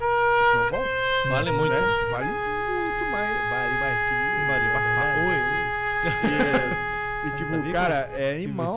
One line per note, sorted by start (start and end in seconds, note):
0.00 0.72 A#4
0.72 1.45 C5
1.45 2.18 A#4
2.19 8.20 G#4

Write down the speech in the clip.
isso não volta. Vale Uhum. muito, né? né? Vale muito mais. Vale mais que ninguém. Vale mais- verdade, oi. oi. E, e, tipo, cara, é animal.